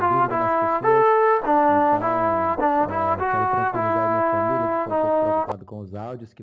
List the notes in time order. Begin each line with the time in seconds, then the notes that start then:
0.00 F4
0.29 E4
0.83 A4
1.45 D4
2.00 E4
2.60 D4
2.89 E4
3.19 F#4
3.74 E4
4.89 D#4